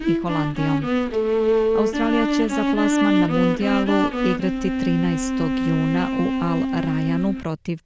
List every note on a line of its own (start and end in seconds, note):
0.00 0.26 E4
0.27 0.55 D4
0.56 0.82 C#4
0.82 1.10 B3
1.11 1.93 A3
1.93 2.48 D4
2.48 2.76 C#4
2.76 3.28 D4
3.28 3.56 B3
3.61 3.87 C4
3.87 4.11 D4
4.11 4.39 B3
4.39 7.42 C4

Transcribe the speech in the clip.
i Holandijom. Australija će za plasman na mundijalu igrati 13. juna u Al Rayanu protiv